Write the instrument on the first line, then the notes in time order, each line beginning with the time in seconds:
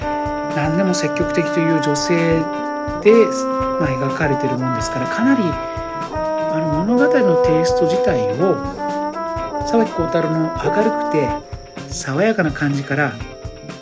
trombone
0.00 D4
3.06 C4
4.20 D4
4.58 E4
6.12 D#4
6.87 B3
8.37 C#4
8.75 D4
9.13 E4
9.50 D4
9.88 E4
10.66 D4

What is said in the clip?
何でも積極的という女性でまあ、描かれてるもんですからかなりあの物語のテイスト自体を沢木耕太郎の明るくて爽やかな感じから